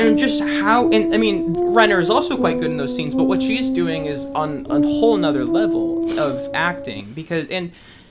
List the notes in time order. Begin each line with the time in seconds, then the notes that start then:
0.00 D4
0.80 E4
1.53 F4
2.37 B3
3.12 C4
3.88 C#4
4.68 D4
5.45 E4
6.23 C#4